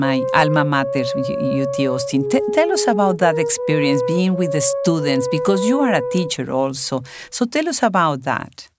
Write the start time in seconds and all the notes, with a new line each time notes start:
0.00 C5
0.71 C#5
2.11 G#4
3.19 A#4
3.53 B4
4.25 C#5
4.96 B4